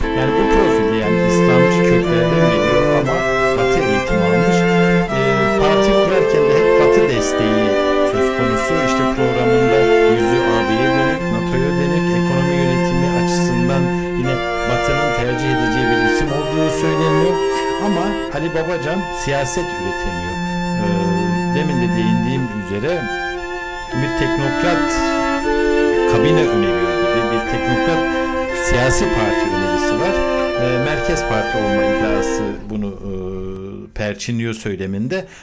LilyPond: <<
  \new Staff \with { instrumentName = "violin" } { \time 4/4 \tempo 4 = 59 a'4 c''4 d''4 e''8 f''16 g''16 | f''4 e''8 d''8 c''4 d''4 | e''4 f''4 g''4 a''4~ | a''2 f''4 g''4 |
ais''2 a''2~ | a''2~ a''8 g''8 a''4~ | a''2 g''2 | a''2 g''2 | }
  \new Staff \with { instrumentName = "violin" } { \time 4/4 e'4 a'4 b'4 c''4~ | c''4 ais'4 a'4 g'4~ | g'4 a'4 ais'8 c''4.~ | c''2 d''4 ais'4 |
dis''8 cis''8 c''2.~ | c''1 | e''4 a'4 d''4 c''4~ | c''4 d''2 c''8 ais'8 | }
  \new Staff \with { instrumentName = "viola" } { \time 4/4 c'4 f'2 g'4 | a'4 g'4. f'8 dis'8 d'8 | c'4. f'4 e'8 f'4~ | f'2. dis'8 f'8 |
g'2 f'2~ | f'1 | e'4 f'2 e'4 | f'2. e'4 | }
  \new Staff \with { instrumentName = "cello" } { \time 4/4 a4 f4 e8 d8 c4 | f4 g4 a4 b4 | c'4 a4 c'4 f4~ | f2 ais4 dis'4 |
dis4 e'4 f'2 | f2 f'4. e'8 | d'8 cis'8 d'8 c'8 ais4 c'4 | f'8 e'8 d'8 c'8 ais4 c'4 | }
>>